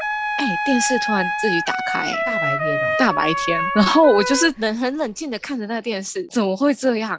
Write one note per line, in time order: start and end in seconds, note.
0.00 1.65 G#5
1.65 2.12 F#5
2.12 2.59 E5
2.59 3.06 D#5
3.09 4.02 C#5
4.02 4.50 B4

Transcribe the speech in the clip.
哎，电视突然自己打开，大白天哦，大白天，然后我就是冷很冷静的看着那个电视，怎么会这样？